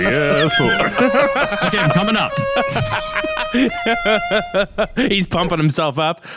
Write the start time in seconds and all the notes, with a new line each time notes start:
0.00 D#5
0.45 F5
0.93 C#5
1.38 D#5
2.29 C#5
2.78 D#5
3.68 F5